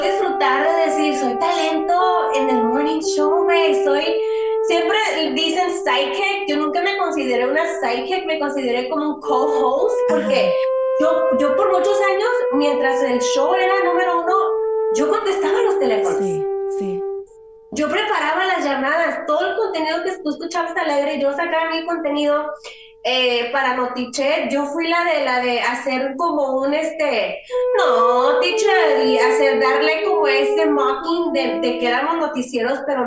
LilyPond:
\new Staff \with { instrumentName = "horn" } { \time 4/4 \tempo 4 = 60 g'2 a'4 g'4 | a'4 g'2.~ | g'4~ g'16 a'8 b'8 c''4.~ c''16~ | c''16 b'2 a'4 g'8.~ |
g'4~ g'16 a'2~ a'8.~ | a'1~ | a'2.~ a'8 b'8~ | b'8 a'4. gis'4 e'4 | }